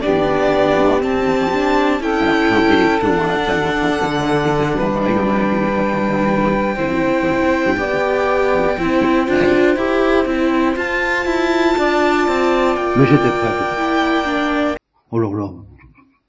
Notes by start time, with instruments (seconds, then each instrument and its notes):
0.00 cello B3, viola D4, saxophone G4, violin D5
1.00 viola C4, cello C4, violin A5
1.53 viola D4
2.00 cello C#4, viola E4, saxophone A4, violin G5
3.00 cello D4, viola D4, violin F#5
4.01 cello D3
4.75 cello G3, saxophone B4
5.03 violin G5
6.74 cello C4, viola E4, saxophone C5
7.76 cello B3, viola G4, saxophone D5
8.77 cello C4, viola E4, saxophone C5
9.26 cello D4, viola F4
9.76 cello E4, viola G4
10.25 cello C4, viola E4
10.75 viola F4, cello F4, violin A5
11.25 cello E4
11.77 cello D4, saxophone D5
12.27 cello C4
12.76 cello A#3, violin G5
13.77 viola E4
14.24 viola D4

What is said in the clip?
signification pour moi, vous comprenez? Alors, chanter les psaumes en latin ou en français, ça aurait été exactement pareil. On aurait pu me faire chanter en hébreu, c'était la même, chose. Ça, ça ne signifiait rien. Mais j'étais prêt à tout accepter. Alors là,